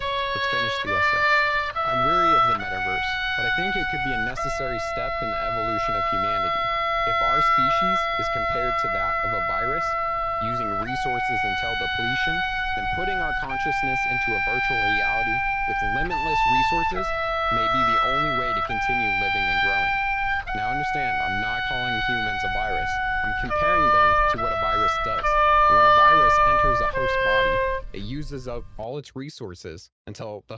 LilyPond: \new Staff \with { instrumentName = "oboe" } { \time 4/4 \tempo 4 = 69 cis''4 d''4 e''4 fis''4~ | fis''4 e''2.~ | e''1~ | e''8 fis''2. g''8~ |
g''2~ g''8 a''4 e''8~ | e''4. g''2 fis''8~ | fis''2. d''4 | e''4 d''2 c''4 | }